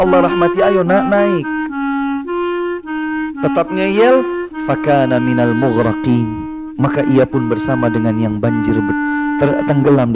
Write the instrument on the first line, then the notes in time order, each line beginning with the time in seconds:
clarinet
0.03 C#4
0.27 F4
0.55 F#4
0.84 C4
1.14 F4
1.40 D#4
1.68 C#4
2.24 F4
2.83 D#4
3.32 C#4
3.64 D#4
3.92 F4
4.50 D#4
6.74 D4
7.28 D#4
8.41 D4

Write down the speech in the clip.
Allah rahmati. Ayo nak naik. Tetap ngeyel. Fakana minal mughraqin maka ia pun bersama dengan yang banjir tenggelam